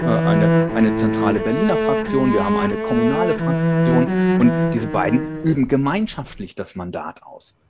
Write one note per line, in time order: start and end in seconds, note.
0.00 0.68 E3
0.68 1.36 A2
1.37 2.05 A3
2.06 2.70 G#3
2.70 3.38 A3
3.39 4.07 E3
4.07 4.41 F#3
4.42 4.76 E3
4.80 5.48 D#3